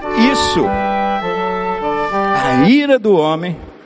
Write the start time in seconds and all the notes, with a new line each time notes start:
0.00 D3 F#4 D5 A5
0.61 G3 B4 E5 G5
1.20 F3 A4 A5
1.35 F#3
1.79 D3 D5
2.10 G3 G4 G5
2.38 B3 B4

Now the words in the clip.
isso. A ira do homem